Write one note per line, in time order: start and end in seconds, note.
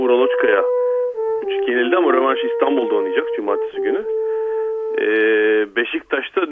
0.00 1.14 B4
1.14 1.42 A4
1.42 1.71 G4
1.73 2.27 F4
2.27 3.42 A#4
3.43 3.72 A4
3.73 4.01 G4
4.01 5.17 A4